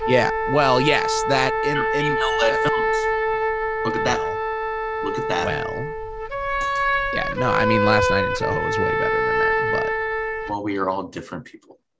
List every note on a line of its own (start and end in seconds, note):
0.00 6.29 A4
6.29 7.34 C#5
7.36 8.39 B4
8.39 10.50 A4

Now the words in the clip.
Yeah. Well, yes, that in in led films. Look at that. Well, Look at that. Well. Yeah, no, I mean last night in Soho was way better than men, but well, we are all different people.